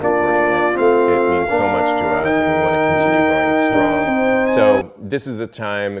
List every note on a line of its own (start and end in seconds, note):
0.00 0.74 A#3
0.00 0.73 D4
0.00 1.48 F4
0.00 0.77 D5
0.73 1.50 A3
0.73 1.47 C4
0.73 2.24 F5
1.48 2.20 A#3
1.48 2.23 D4
1.48 4.08 A#4
2.20 2.94 D#3
2.20 4.81 D#4
2.20 4.46 G5
2.96 3.70 D#4
3.71 4.06 D4
4.06 4.80 C4
4.06 4.81 C5
4.46 4.81 G#5